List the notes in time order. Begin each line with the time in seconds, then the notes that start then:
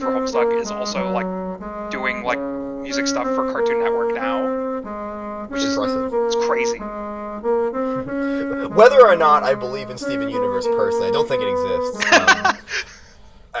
0.00 C4
0.31 A#3
0.63 G#3
0.94 F#3
1.59 G#3
2.24 C#3
2.88 C#4
3.22 C4
3.56 A#3
4.18 C4
4.83 G#3
5.49 C#4
5.80 C4
6.10 A#3
6.79 G#3
7.42 A#3
7.71 C4
8.05 C#4
8.69 G#3
10.00 C#4
10.31 B3
10.62 A#3
11.28 B3
11.92 G#3